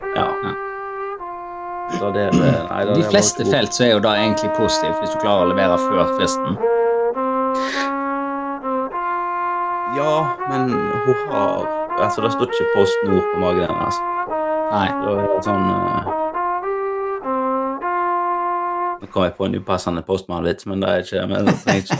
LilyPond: \new Staff \with { instrumentName = "trombone" } { \time 4/4 \tempo 4 = 101 g'2 f'2~ | f'2. dis'4~ | dis'4 c'2 ais4 | c'4 cis'4. c'8 f'4~ |
f'4. fis'8 gis'4 cis'8 dis'8 | f'8 cis'8 ais'4 gis'4 f'4 | dis'4 cis'8 dis'8 f'4 dis'8 f'8 | g'4 c'4 f'2 | }